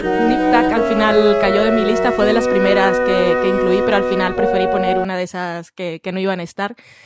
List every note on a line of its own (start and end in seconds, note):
0.00 0.72 F#3
0.00 0.72 D#4
0.00 0.36 A#4
0.00 0.73 F#5
0.36 0.72 B4
0.72 1.09 A#3
0.72 1.09 C#4
0.72 1.81 C#5
0.72 2.17 E5
1.10 1.43 G#3
1.10 1.47 G#4
1.43 1.77 A#3
1.43 5.05 F#4
1.77 2.13 F#3
1.77 2.17 A#4
2.17 4.34 B3
2.17 4.33 B4
2.17 4.34 D#5
4.33 5.05 A#3
4.33 5.05 C#5
4.33 5.05 F#5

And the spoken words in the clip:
Niptak al final cayó de mi lista, fue de las primeras que, incluí, pero al final preferí poner una de esas que, que no iban a estar.